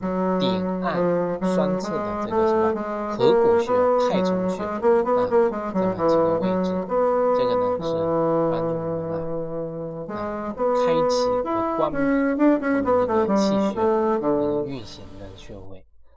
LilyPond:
\new Staff \with { instrumentName = "bassoon" } { \time 4/4 \tempo 4 = 131 fis2 f4 fis4 | gis4 a4 gis4 ais4 | b4 fis4 gis8 ais8 b8 ais8 | gis8 fis8 e4 fis4 b4~ |
b4 e2.~ | e2 gis4 b4~ | b4 e'4 cis'4 d'8 cis'8 | b8 a8 g4 a4 d4 | }